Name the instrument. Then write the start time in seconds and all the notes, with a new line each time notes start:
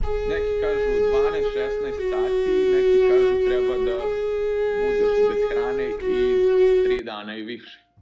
viola
0.03 G#4
1.99 F#4
3.99 G#4
6.00 F#4